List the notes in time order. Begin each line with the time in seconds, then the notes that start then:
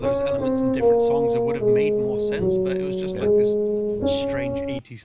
0.02 C#4
0.40 C4
0.79 A#3
1.59 G#3
2.40 F#3
3.20 G#3
4.01 C#4